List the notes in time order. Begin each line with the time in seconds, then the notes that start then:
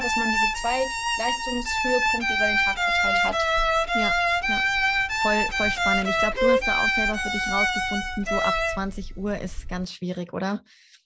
0.00 A5
0.54 A#5
1.65 A5
2.20 G5
2.76 F5
3.32 E5
3.87 F5
4.41 G5
5.08 A5
5.51 G5
5.76 F5
6.05 E5
6.36 C5
6.61 G5
7.13 F#5
8.26 E5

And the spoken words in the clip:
dass man diese zwei Leistungshöhepunkte über den Tag verteilt hat. Ja, ja, voll, voll spannend. Ich glaube, du hast da auch selber für dich rausgefunden, so ab 20 Uhr ist ganz schwierig, oder?